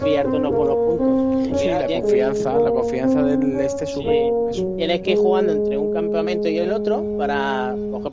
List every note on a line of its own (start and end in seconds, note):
0.00 0.25 C#4
0.25 0.50 C4
0.51 0.98 A#3
0.98 1.49 C4
1.51 2.01 C#4
2.01 2.52 G#3
2.52 3.02 A#3
3.03 3.53 C4
3.53 4.03 C#4
4.05 4.55 A#3
4.55 5.05 F#3
5.05 8.07 G#3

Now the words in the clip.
pillarte unos buenos puntos. Sí, la confianza, la confianza del este sube. Tienes que ir jugando entre un campamento y el otro para coger